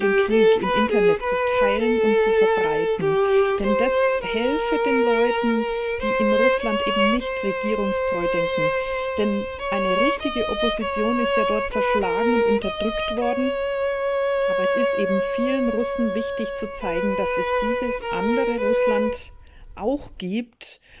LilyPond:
\new Staff \with { instrumentName = "violin" } { \time 4/4 \tempo 4 = 100 g'8 a'8 b'8 gis'8 b'4 a'4~ | a'4 g'4 c''4 ais'4~ | ais'2 c''4 cis''4 | c''1 |
cis''4 dis''4 cis''4. b'8 | ais'4 dis''4 cis''2~ | cis''1 | b'2 ais'4 b'4 | }